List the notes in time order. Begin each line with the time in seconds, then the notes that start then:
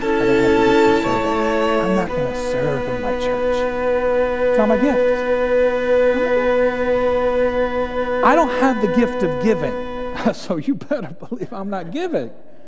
0.00 C#4 E4 A4 A5
1.03 A3 C#5
2.06 B3 D#4 B4 F#5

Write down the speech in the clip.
I don't have the gift of serving, I'm not going to serve in my church. It's not my gift. Not my gift. I don't have the gift of giving, so you better believe I'm not giving